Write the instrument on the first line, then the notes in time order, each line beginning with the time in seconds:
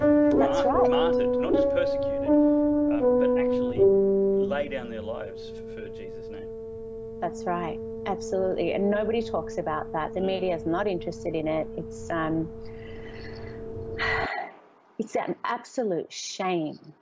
tuba
0.00 D4
0.36 C#4
0.74 B3
1.52 C#4
2.26 D4
3.00 B3
3.76 G3
4.48 A3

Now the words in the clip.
That's right. Martyred, not just persecuted, um, but actually lay down their lives for Jesus' name. That's right. Absolutely. And nobody talks about that. The mm. media is not interested in it. It's um, it's an absolute shame